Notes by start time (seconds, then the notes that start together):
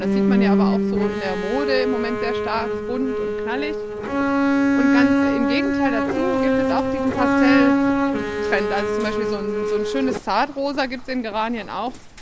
0.00 G3
1.00 G#3
4.06 C#4
6.10 C4
7.12 C#4
8.13 G#3